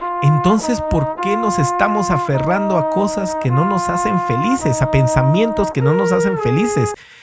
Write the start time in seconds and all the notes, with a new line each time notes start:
0.00 F4
0.61 D#4
1.16 F4
2.32 D#4
3.48 F4
4.59 D#4
5.81 A#4
6.38 G#4